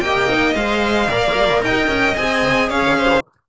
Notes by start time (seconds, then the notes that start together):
0.00 A#3 G4 D#5 G5
0.28 D#4
0.55 G#3 C5 F5
1.09 A#3 A#4 D5
1.62 D#4 D#5 G5
1.87 C#4
2.15 C4 G#4 G#5
2.69 C#4 C#5 F5
2.97 C5